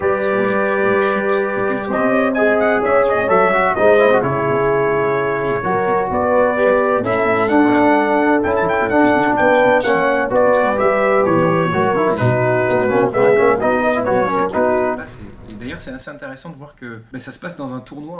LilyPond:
<<
  \new Staff \with { instrumentName = "trumpet" } { \time 4/4 \tempo 4 = 128 d''1 | dis''4 gis''8 fis''8 e''8 dis''8 e''4 | dis''4 cis''2.~ | cis''4 d''2 e''4 |
fis''2 g''16 a''16 g''8 fis''4 | g''4 fis''4 d''4 e''4 | cis''2 b'2 | e''4 dis''4 cis''4 b'4 | }
  \new Staff \with { instrumentName = "horn" } { \time 4/4 b'1 | c''8 cis''8 dis''4 cis''2 | c''4 gis'2. | ais'4 b'2 a'4~ |
a'1 | b'4 cis''4 b'2~ | b'4 ais'4 fis'2 | gis'4 fis'8 b'4 ais'8 fis'4 | }
  \new Staff \with { instrumentName = "trombone" } { \time 4/4 g'1~ | g'4 gis'2 a'8 fis'8 | dis'8 e'16 fis'16 e'2. | fis'2 g'4 e'4 |
d'2 e'4 d'4~ | d'4 cis'4 fis'4 g'4~ | g'4 fis'8 e'8 dis'4. cis'8 | b8 cis'8 dis'8. e'16 fis'8 cis'8 dis'4 | }
  \new Staff \with { instrumentName = "tuba" } { \time 4/4 g1 | c'2 cis'4 fis4 | gis4 cis2. | fis4 b2 cis'4 |
d'2 cis'4 d'4 | b4 ais4 b4 g4 | e4 fis4 b,4 b8 ais8 | gis8 ais8 b4 fis4 b4 | }
>>